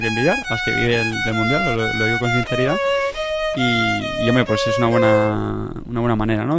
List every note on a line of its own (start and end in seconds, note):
0.00 0.43 G#5
0.43 0.88 F#5
0.91 1.12 G#5
1.12 1.31 F#5
1.31 1.76 F5
1.78 2.22 F#5
2.22 2.45 F5
2.46 2.67 D#5
2.67 3.12 C#5
3.14 3.57 D#5
3.57 4.00 F5
4.00 4.45 D#5
4.45 4.90 C#5
4.90 5.35 C5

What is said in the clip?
que envidiar, las que vi del, del Mundial, lo, lo digo con sinceridad. Y, y, hombre, pues es una buena, una buena manera, ¿no?